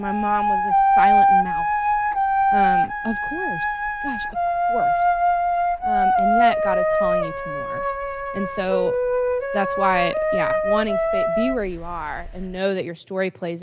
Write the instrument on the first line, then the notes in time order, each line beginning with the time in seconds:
flute
0.00 G#5
0.70 G5
1.41 G#5
2.14 G5
2.87 G#5
4.33 F5
5.79 F#5
6.14 F5
6.50 D#5
7.22 C#5
8.68 B4
9.40 C#5
10.11 D#5
10.85 E5